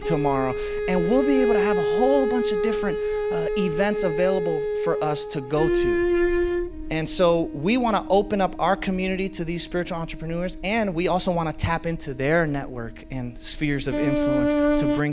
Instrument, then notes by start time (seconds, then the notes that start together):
viola
0.01 G#4
5.56 F4
6.66 D#4
13.90 D4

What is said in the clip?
tomorrow. And we'll be able to have a whole bunch of different uh, events available for us to go to. And so we want to open up our community to these spiritual entrepreneurs, and we also want to tap into their network and spheres of influence to bring